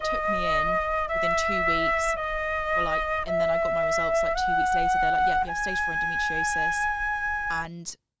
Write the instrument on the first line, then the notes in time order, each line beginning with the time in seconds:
flute
0.00 D#5
1.08 E5
2.16 D#5
3.26 E5
4.34 F#5
5.46 G#5